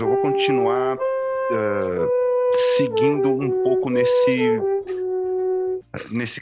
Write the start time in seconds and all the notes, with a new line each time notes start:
0.02 G4
0.97 C5
1.96 B4
2.90 A4
3.14 G4
3.39 F#4
3.90 B4
4.36 A4
4.58 G4
4.85 F#4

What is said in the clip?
eu vou continuar uh, seguindo um pouco nesse nesse